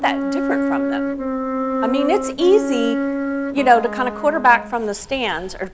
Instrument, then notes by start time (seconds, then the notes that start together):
bassoon
0.00 C#4
1.17 C4
2.36 C#4
3.55 G#3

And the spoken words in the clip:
that different from them. I mean, it's easy, you know, to kind of quarterback from the stands or